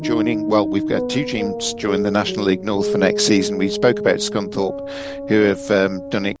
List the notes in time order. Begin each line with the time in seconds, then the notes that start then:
0.00 D#4
0.92 B3
1.36 A#3
1.82 G#3
2.25 F#3
2.73 G#3
4.53 C#4